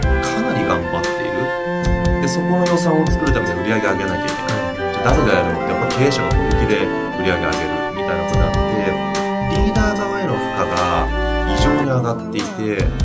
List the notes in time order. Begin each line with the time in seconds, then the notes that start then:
0.00 E4 G4 C5 G5
0.81 F4 A5
1.65 F3
3.19 F4
3.56 E4
3.94 D4 D5
4.35 C4
4.75 B3 G4 G5
5.54 C4 C5 F5
5.94 A#4 E5
6.33 C#4 A4 A5
6.73 E4
7.11 D4 F#4 D5
7.93 G3 G4 A#5
10.27 C4 D#5 A5
11.08 D4 F#4 D5
11.46 C5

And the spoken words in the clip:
かなり頑張っている。で、そこの予算を作るために売り上げ上げなきゃいけない。じゃあ誰がやるのってやっぱ経営者が本気で売り上げ上げるみたいなことがあって、リーダー側への負荷が異常に上がっていて、